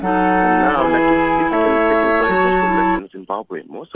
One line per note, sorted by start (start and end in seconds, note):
0.00 0.74 F#3
0.00 0.74 D#4
0.00 0.78 A4
0.00 0.75 F#5
0.74 1.49 E3
0.74 2.24 E4
0.74 1.51 G#4
0.74 1.50 G#5
1.50 2.25 A3
1.50 2.99 C#5
1.50 2.22 E5
2.22 2.63 F#4
2.22 2.97 A5
2.28 2.99 F#3
2.65 2.99 E4